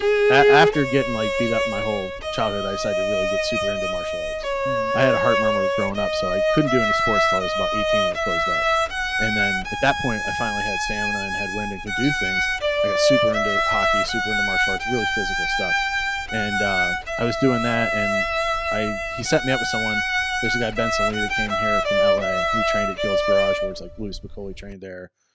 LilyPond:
\new Staff \with { instrumentName = "violin" } { \time 4/4 \tempo 4 = 81 gis'4 cis''2 dis''4~ | dis''2 cis''2 | dis''4 e''4 dis''4 e''4 | fis''4 gis''2. |
fis''4 d''4 e''4 fis''4 | g''2 fis''4 e''4~ | e''2 fis''2 | e''8 fis''16 g''16 e''8 d''8 e''4 d''4 | }